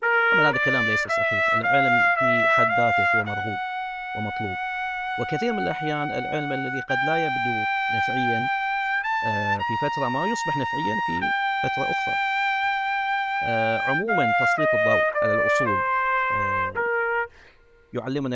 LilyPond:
\new Staff \with { instrumentName = "trumpet" } { \time 4/4 \tempo 4 = 111 ais'4 d''4 e''4 f''4 | e''4 f''4 fis''2~ | fis''1~ | fis''8. g''2.~ g''16~ |
g''8. a''4 ais''2~ ais''16~ | ais''8. g''2.~ g''16~ | g''2 f''4 dis''4 | d''4 c''2 ais'4 | }